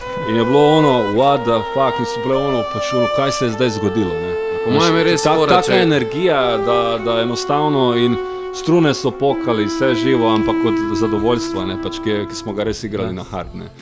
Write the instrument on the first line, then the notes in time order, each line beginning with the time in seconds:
violin
0.00 B4
1.19 A#4
2.32 D5
3.51 A4
6.37 G4
6.98 F#4
9.27 E4